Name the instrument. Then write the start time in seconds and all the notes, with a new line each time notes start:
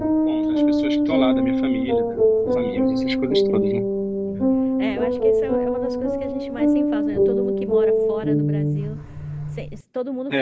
tuba
0.00 D#4
0.54 D4
1.09 C4
1.88 A#3
2.17 A3
2.46 B3
2.75 C4
3.30 G3
4.39 C4
4.96 B3
5.20 A3
5.48 B3
6.03 C#4
6.58 D4
7.15 G3
7.68 A3
8.22 D3